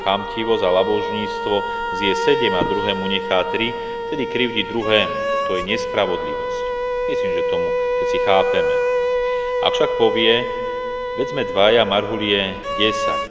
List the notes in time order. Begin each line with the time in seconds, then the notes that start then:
0.00 A#4
4.80 C#5
5.68 B4
12.62 C#5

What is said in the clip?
chamtivosť a labožníctvo zje sedem a druhému nechá tri, tedy krivdí druhému. To je nespravodlivosť. Myslím, že tomu všetci chápeme. Ak však povie, Veď dvaja, Marhulie 10,